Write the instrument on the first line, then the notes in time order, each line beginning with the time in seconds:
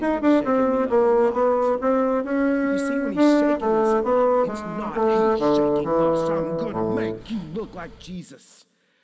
bassoon
0.00 D#4
0.21 D4
0.44 C4
0.89 A#3
1.33 B3
1.81 C4
2.24 C#4
3.15 D4
3.60 A3
4.03 B3
4.46 G#3
4.94 A3
5.38 D3
5.84 E3
6.70 A2